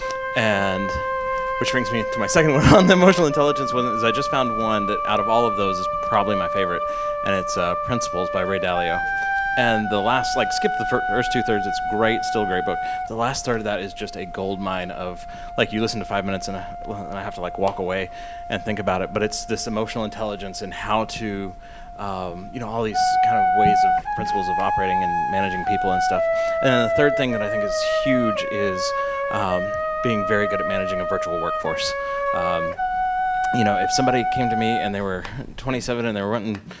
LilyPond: \new Staff \with { instrumentName = "flute" } { \time 4/4 \tempo 4 = 55 c''2. d''4~ | d''1 | g''4 fis''2. | f''1~ |
f''1~ | f''4 fis''4 gis''4. fis''8 | e''4 dis''4 cis''4 dis''4~ | dis''4 cis''4 fis''2 | }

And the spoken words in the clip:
And which brings me to my second one on the emotional intelligence one is I just found one that out of all of those is probably my favorite, and it's uh, Principles by Ray Dalio. And the last, like, skip the first two thirds. It's great, still a great book. The last third of that is just a gold mine of, like, you listen to five minutes and I, and I have to like walk away and think about it. But it's this emotional intelligence and how to, um, you know, all these kind of ways of principles of operating and managing people and stuff. And then the third thing that I think is huge is um, being very good at managing a virtual workforce. Um, you know, if somebody came to me and they were 27 and they were wanting,